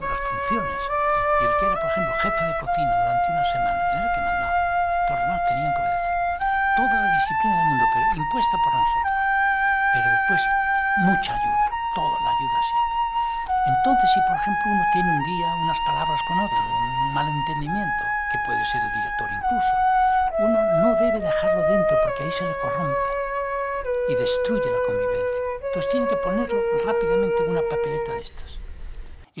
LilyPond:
\new Staff \with { instrumentName = "flute" } { \time 4/4 \tempo 4 = 68 cis''4 d''4 e''4 f''4~ | f''2.~ f''16 g''8.~ | g''16 a''4 ais''4 g''4.~ g''16~ | g''8. gis''8 ais''2 fis''8.~ |
fis''16 gis''4 ais''2~ ais''8. | gis''2 fis''4 e''4 | dis''4 cis''2 b'4~ | b'4 cis''4 ais'2 | }